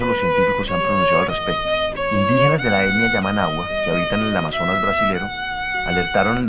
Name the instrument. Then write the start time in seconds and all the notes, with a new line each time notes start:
violin
0.00 B4
0.67 C#5
1.28 D#5
1.95 C#5
2.58 F#5
3.22 D#5
4.52 E5
5.14 F#5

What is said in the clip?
o los científicos se han pronunciado al respecto. Indígenas de la etnia Yamanagua, que habitan en el Amazonas brasilero, alertaron en el